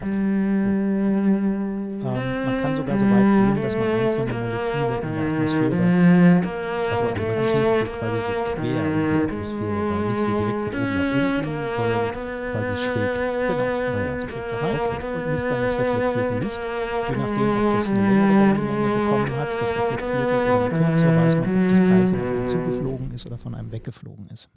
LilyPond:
\new Staff \with { instrumentName = "cello" } { \time 4/4 \tempo 4 = 84 g2. c'4 | g4 a4 ais4 dis4 | f4 ais4 a4 ais4 | dis4 gis2 cis'4 |
ais4 b2. | ais4 b2 ais4 | gis4 g4 gis4 ais4 | b4 e4 fis4 b,4 | }